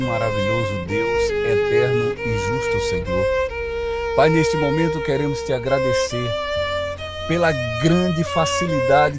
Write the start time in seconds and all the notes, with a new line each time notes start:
0.00 C5
0.88 A#4
1.28 G#4
2.16 A#4
3.05 C5
3.48 A#4
5.65 C5
6.09 D5
6.98 D#5
8.26 C#5
8.67 C5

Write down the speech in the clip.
maravilhoso Deus, eterno e justo Senhor. Pai, neste momento queremos te agradecer pela grande facilidade